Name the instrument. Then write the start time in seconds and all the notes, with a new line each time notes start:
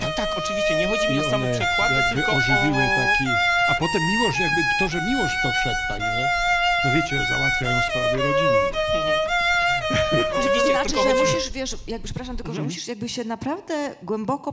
violin
0.00 D#5
1.59 F5
2.15 F#5
2.73 G#5
3.25 F5
3.81 A#5
4.33 G#5
4.90 F#5
5.99 F5
7.08 F#5
7.64 F5
7.89 D#5
8.17 C#5
8.73 D#5
9.28 F5
9.81 D#5
10.32 C#5
10.93 C5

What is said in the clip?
Tak, tak, oczywiście. Nie chodzi mi I o same przekłady, jakby tylko ożywiły o... taki... A potem Miłosz, jakby w to, że Miłosz to wszedł także, no wiecie, załatwiają sprawy rodzinne. Ale Oczywiście, to znaczy, że musisz, wiesz, jakby, przepraszam, tylko, że musisz jakby się naprawdę głęboko